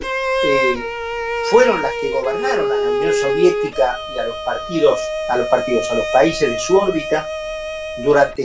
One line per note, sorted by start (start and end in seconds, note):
0.02 0.75 C5
0.75 2.23 A#4
2.24 3.72 G#4
3.72 8.35 D#5